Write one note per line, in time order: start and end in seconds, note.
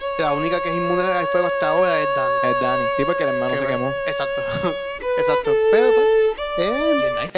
0.00 5.00 C#5
5.01 5.44 B4
5.44 6.35 A4
6.37 7.28 D5